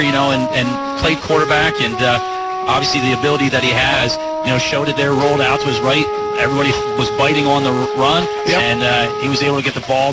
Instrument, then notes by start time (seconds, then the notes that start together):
trombone
0.00 E4
0.31 D#4
0.59 C#4
1.29 G#4
1.91 F#4
3.50 E4
3.82 D#4
5.09 G#4